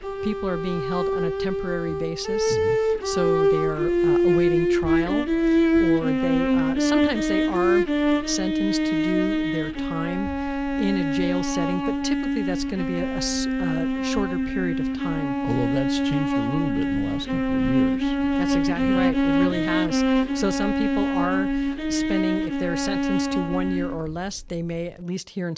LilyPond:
\new Staff \with { instrumentName = "viola" } { \time 4/4 \tempo 4 = 80 g'2. a'4 | g'4 f'4. e'16 d'16 e'4 | c'4 d'8 dis'8 f'8 d'8 dis'4~ | dis'4 cis'2.~ |
cis'4 c'2. | cis'2. c'4 | cis'4 c'8 cis'8 dis'8 c'8 cis'4~ | cis'4 dis'4 cis'2 | }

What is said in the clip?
people are being held on a temporary basis. Mm-hmm. So they are uh, awaiting trial, or they uh, sometimes they are sentenced to do their time in a jail setting, but typically that's going to be a, a, a, shorter period of time. Although that's changed a little bit in the last couple of years. That's exactly yeah. right. It really yeah. has. So some people are spending, if they're sentenced to one year or less, they may, at least here in